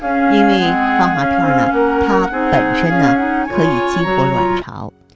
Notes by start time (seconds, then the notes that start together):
0.00 C#4 G#4 F5
0.57 G#3 C4 F#5
1.15 C#4 F5
1.41 C4
1.71 A#3 A#4 F#5
2.31 C4 D#4 G#4
2.88 C#4 F5
3.15 D#4 F#5
3.43 C#5 G#5
3.49 C#3 F4
4.03 F#3 F#4 A#5
4.34 F4